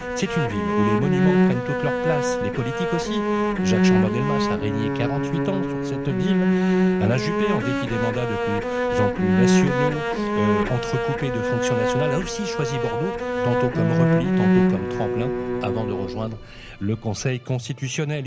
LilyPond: \new Staff \with { instrumentName = "cello" } { \time 4/4 \tempo 4 = 118 b8 ais8 gis4 fis4 b4~ | b4 ais4 gis4 fis4 | gis4 cis2. | fis2 gis4 cis'8 b8 |
ais4 b4 fis4 b8 ais8 | gis4 ais4 b2 | ais2 b4 e4 | fis4 b,2. | }